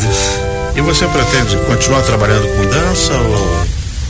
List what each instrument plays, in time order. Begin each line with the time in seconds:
0.00 tuba G3, trombone D4, horn B4, trumpet G5
0.37 trombone E4
0.75 tuba D3, trombone F4, horn A4, trumpet F5
1.12 horn B4
1.45 tuba E3, trombone G4, horn C5, trumpet E5
1.84 tuba F3
2.20 tuba G3, trumpet D5
2.58 horn B4
2.93 tuba E3, trumpet E5
3.30 trombone F4, trumpet D5